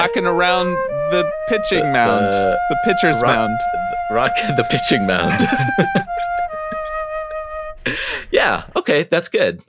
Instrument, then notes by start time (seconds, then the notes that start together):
flute
0.00 A#4
0.46 C5
0.88 D5
1.30 D#5
1.73 F5
5.18 G5
6.06 F5
6.47 D#5